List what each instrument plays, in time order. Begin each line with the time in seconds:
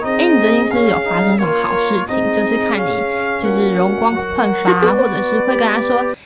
0.00 tuba C4, trombone D#4, horn G#4, trumpet D#5
0.71 tuba C#4, trombone C#4, trumpet F5
1.04 trombone D#4
1.38 tuba A#3, trombone F4, horn A#4, trumpet C#5
2.07 tuba C4, trombone D#4, horn G#4, trumpet D#5
2.73 tuba C#4, trombone C#4, trumpet F5
3.42 tuba A#3, horn F#4, trumpet F#5
4.09 tuba F#3, trombone F#4, horn A#4
4.81 tuba B3, horn B4, trumpet D5
5.48 trombone G4